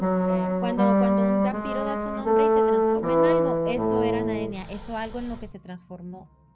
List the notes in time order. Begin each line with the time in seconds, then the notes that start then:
0.00 F#3
0.76 G3
1.51 G#3
2.24 A3
3.02 E3
3.75 A2